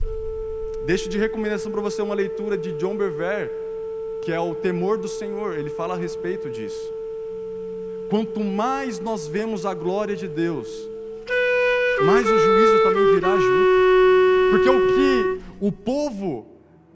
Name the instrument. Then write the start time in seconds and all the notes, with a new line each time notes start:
clarinet
0.02 A4
11.28 B4
11.98 G4
12.24 A4
12.94 G4
13.21 F#4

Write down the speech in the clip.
Deixo de recomendação para você uma leitura de John Bevere, que é o temor do Senhor, ele fala a respeito disso. Quanto mais nós vemos a glória de Deus, mais o juízo também virá junto. Porque o que o povo